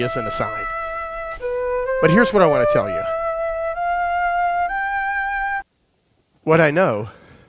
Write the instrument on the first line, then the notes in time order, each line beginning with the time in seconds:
flute
0.00 E5
1.40 B4
1.85 C5
2.35 D5
2.81 E5
3.74 F5
4.67 G5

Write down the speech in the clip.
isn't a sign. But here's what I want to tell you. What I know